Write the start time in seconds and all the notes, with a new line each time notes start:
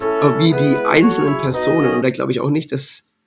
0.00 A3 C#4 E4 A4
0.50 G#3 B3 B4
0.99 F#3 F#4 A4 C#5
1.26 E4 G#4
1.51 B3 D#4 F#4 D#5
1.78 A#3 C#4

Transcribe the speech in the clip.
wie die einzelnen Personen, und da glaube ich auch nicht, dass,